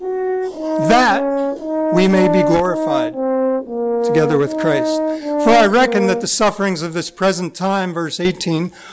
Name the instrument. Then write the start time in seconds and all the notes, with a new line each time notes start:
horn
0.00 F#4
0.54 D#4
1.04 C#4
1.59 D#4
2.08 D4
2.64 D#4
3.12 C4
3.66 A#3
4.42 D#4
5.19 D4
5.74 A#3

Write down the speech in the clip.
that we may be glorified together with Christ. For I reckon that the sufferings of this present time, verse 18,